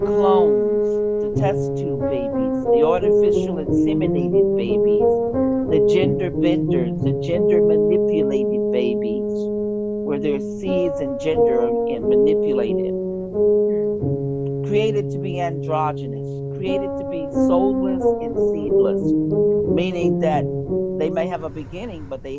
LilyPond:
\new Staff \with { instrumentName = "tuba" } { \time 4/4 \tempo 4 = 90 gis2 cis4 cis'8 c'8 | ais8 gis8 fis8 dis8 f8 g8 gis8 ais8 | c'8 gis8 cis8 dis8 f8 cis8 gis4~ | gis1 |
cis'4 ais4 gis4 fis4 | gis4 cis2.~ | cis4 cis'4 c'4 ais8 gis8 | g8 dis8 gis8 fis8 f8 cis8 fis4 | }